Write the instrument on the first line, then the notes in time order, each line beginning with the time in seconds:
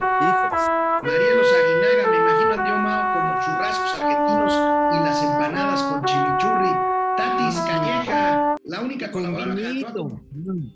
trombone
0.00 F#4
0.52 E4
1.04 B4
2.04 A4
2.57 F#4
3.98 D4
5.52 C#4
6.03 F#4
7.54 E4
8.10 D4